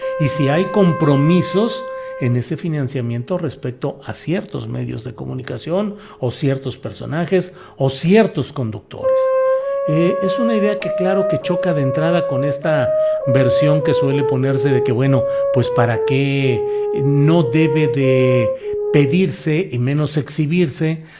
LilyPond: \new Staff \with { instrumentName = "horn" } { \time 4/4 \tempo 4 = 100 c''1 | gis'1~ | gis'1~ | gis'2. c''4 |
cis''2 dis''4 cis''4~ | cis''4 dis''4 cis''4 b'8 a'8 | gis'4 cis''4 b'8 a'8 gis'4~ | gis'4 ais'4 c''4 gis'4 | }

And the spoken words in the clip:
y si hay compromisos en ese financiamiento respecto a ciertos medios de comunicación o ciertos personajes o ciertos conductores. Eh, es una idea que claro que choca de entrada con esta versión que suele ponerse de que bueno, pues para qué no debe de pedirse y menos exhibirse